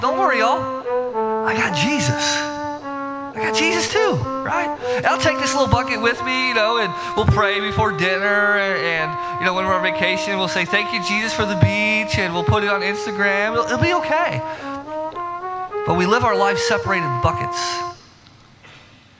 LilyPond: \new Staff \with { instrumentName = "trombone" } { \time 4/4 \tempo 4 = 107 c'4. b8 a4 d'4~ | d'4 cis'4 a4 b8 c'8 | d'8 b8 c'2 f'4~ | f'4 g'2. |
f'4 dis'2 f'4 | dis'2 gis'2 | dis'2 cis'8 dis'8 f'8 fis'8 | gis'4 ais'4 f'2 | }